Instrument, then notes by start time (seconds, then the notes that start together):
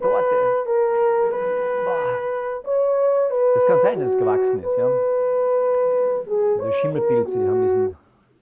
horn
0.01 B4
0.66 A#4
1.31 B4
2.64 C#5
3.30 B4
3.93 F#4
4.62 B4
6.26 G#4
6.59 C#5
6.94 A#4
7.25 F#4